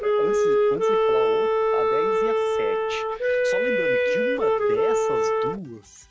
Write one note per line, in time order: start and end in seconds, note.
0.00 0.77 G#4
0.77 3.17 A4
3.19 4.39 B4
4.39 4.59 A4
4.59 4.75 G#4
4.75 5.55 A4